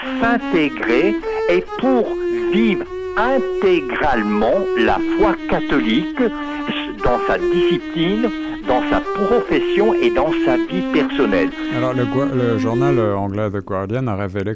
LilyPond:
\new Staff \with { instrumentName = "viola" } { \time 4/4 \tempo 4 = 146 c'4 cis'8 dis'8 e'4 a'4 | gis'8 fis'8 f'2 fis'4~ | fis'2 gis'4 fis'4 | e'4 dis'2 d'4~ |
d'4 g'4 f'4 dis'4~ | dis'4 d'4 g'4 f'4~ | f'4 e'4 c'4 cis'4 | dis'4 cis'4 c'4 f'4 | }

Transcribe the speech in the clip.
s'intégrer et pour vivre intégralement la foi catholique dans sa discipline, dans sa profession et dans sa vie personnelle. Alors le, le journal euh, anglais The Guardian a révélé